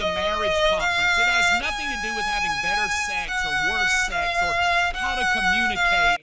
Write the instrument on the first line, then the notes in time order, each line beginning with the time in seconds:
violin
0.00 D#5
0.79 F5
1.62 G#5
3.27 F#5
4.11 F5
4.94 F#5
5.75 F5